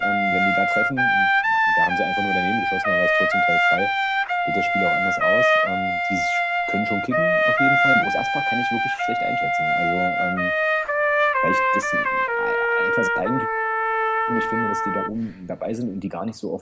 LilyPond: \new Staff \with { instrumentName = "trumpet" } { \time 4/4 \tempo 4 = 127 f''2 g''4 a''4 | g''2 dis''4 f''4 | g''4 f''2 dis''4 | f''2. dis''4 |
f''4 g''2 f''4~ | f''2 dis''4 d''4 | c''4 d''8 c''8 ais'2 | a'1 | }